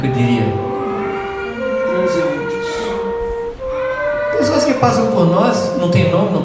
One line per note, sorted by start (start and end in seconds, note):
0.00 1.57 G4
1.58 2.36 C5
2.36 3.55 A#4
3.58 3.96 C5
3.96 4.75 D5
4.77 6.32 C5